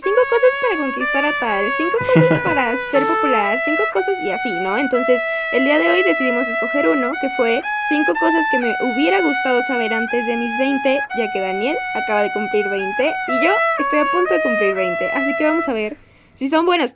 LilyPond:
\new Staff \with { instrumentName = "trumpet" } { \time 4/4 \tempo 4 = 122 cis''2 d''4 cis''4 | b'2 a'4 e''4 | fis''2 e''2~ | e''2~ e''8 fis''4 gis''8~ |
gis''8 a''4 fis''2~ fis''8~ | fis''8 gis''2 fis''4.~ | fis''2 gis''8 fis''8 e''4 | cis''4 dis''4 e''2 | }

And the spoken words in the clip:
cinco cosas para conquistar a tal, cinco cosas para ser popular, cinco cosas y así, ¿no? Entonces, el día de hoy decidimos escoger uno que fue cinco cosas que me hubiera gustado saber antes de mis 20, ya que Daniel acaba de cumplir 20 y yo estoy a punto de cumplir 20. Así que vamos a ver si son buenos